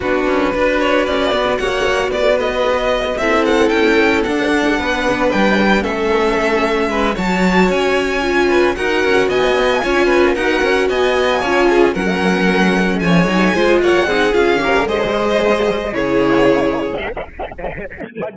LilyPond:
<<
  \new Staff \with { instrumentName = "violin" } { \time 4/4 \tempo 4 = 113 b'2. fis''4 | d''8 dis''4. e''8 fis''8 g''4 | fis''2 g''4 e''4~ | e''4. a''4 gis''4.~ |
gis''8 fis''4 gis''2 fis''8~ | fis''8 gis''2 fis''4.~ | fis''8 gis''4. fis''4 f''4 | dis''2 cis''2 | }
  \new Staff \with { instrumentName = "violin" } { \time 4/4 fis'4 b'8 cis''8 d''4 cis''4 | b'2 a'2~ | a'4 b'2 a'4~ | a'4 b'8 cis''2~ cis''8 |
b'8 ais'4 dis''4 cis''8 b'8 ais'8~ | ais'8 dis''4 cis''8 gis'8 ais'4.~ | ais'8 cis''4 c''8 cis''8 gis'4 ais'8 | c''2 gis'2 | }
  \new Staff \with { instrumentName = "viola" } { \time 4/4 d'4 fis'2.~ | fis'2 e'2 | d'2. cis'4~ | cis'4. fis'2 f'8~ |
f'8 fis'2 f'4 fis'8~ | fis'4. f'4 cis'4.~ | cis'4 dis'8 f'4 dis'8 f'8 g'8 | gis'2 e'2 | }
  \new Staff \with { instrumentName = "cello" } { \time 4/4 b8 cis'8 d'4 cis'8 b8 ais4 | b2 c'4 cis'4 | d'4 b4 g4 a4~ | a4 gis8 fis4 cis'4.~ |
cis'8 dis'8 cis'8 b4 cis'4 dis'8 | cis'8 b4 cis'4 fis4.~ | fis8 f8 fis8 gis8 ais8 c'8 cis'4 | gis2 cis2 | }
>>